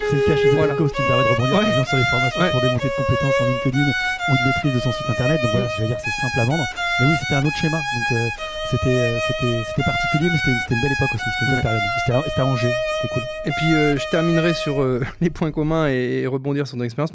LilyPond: \new Staff \with { instrumentName = "violin" } { \time 4/4 \tempo 4 = 129 gis'2 cis''4 dis''4 | f''4 dis''4 cis''2 | fis''4 f''4 dis''2~ | dis''4 gis''4 fis''8 f''4 fis''8 |
gis''2 dis''2~ | dis''4 f''4 fis''4 gis''4 | fis''4 f''4 dis''2~ | dis''4 f''4 dis''2 | }